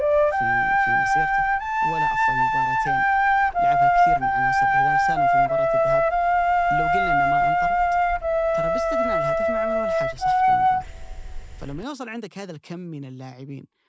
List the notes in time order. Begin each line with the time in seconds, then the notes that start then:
0.00 D5
0.31 G5
1.59 A5
2.86 G5
3.54 F5
4.19 G5
5.15 F5
5.47 E5
6.10 F5
8.21 E5
10.18 F#5